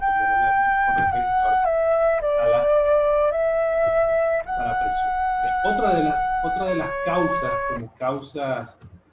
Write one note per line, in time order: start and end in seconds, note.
0.00 1.11 G5
1.11 1.65 F#5
1.65 2.20 E5
2.21 3.31 D5
3.31 4.42 E5
4.45 6.66 F#5
6.66 7.77 C#5